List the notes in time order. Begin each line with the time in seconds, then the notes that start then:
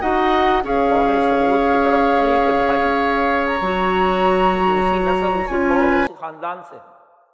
0.00 D#4 F#4 D#5 F#5
0.63 C#4 G#4 C#5 F5
3.46 A#5
3.60 F#3 F#4
5.47 C#4 F4 G#5
5.79 B4